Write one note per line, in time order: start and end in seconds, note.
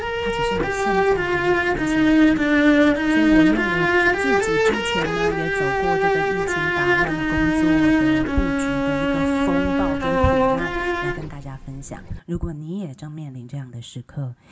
0.00 0.59 A#4
0.63 1.16 G4
1.16 1.75 F4
1.78 2.36 D#4
2.37 2.95 D4
2.95 3.54 D#4
3.56 4.13 F4
4.13 4.40 G4
4.40 4.70 A4
4.74 5.03 A#4
5.05 5.30 G#4
5.30 6.47 G4
6.47 7.06 F4
7.07 8.25 D#4
8.26 10.01 C#4
10.01 10.58 C4
10.58 11.17 F4